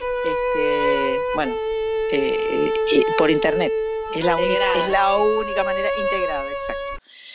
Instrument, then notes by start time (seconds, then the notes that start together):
violin
0.00 B4
1.43 A4
4.20 B4
4.89 C#5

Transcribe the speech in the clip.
este, bueno, eh, eh, por internet. Es la, única, es la única manera integrada, exacto.